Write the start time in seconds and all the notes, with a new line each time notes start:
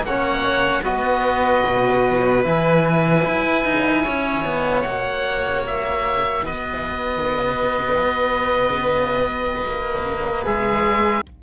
0.00 A#3 F#5
0.06 C#4 C#5
0.82 B3 F#4 B4 D#5
1.66 B2
2.43 E3 E4 G#5
3.25 E4
3.64 D#4
4.03 C#4 C#5
4.44 B3
4.81 A#3 F#4 F#5
5.66 E5
6.45 B3 B4 D#5
9.66 A#3
10.44 G#3 G#4 E5